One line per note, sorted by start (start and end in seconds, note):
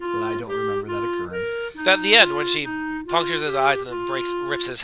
0.00 0.43 F4
0.46 0.85 G4
0.85 1.28 F4
1.29 1.72 A#4
1.74 2.16 D#4
2.16 2.59 F4
2.61 3.04 D#4
3.05 3.44 F4
3.44 3.87 G4
3.88 4.73 F4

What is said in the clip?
that I don't remember that occurring. at the end when she punctures his eyes and then breaks rips his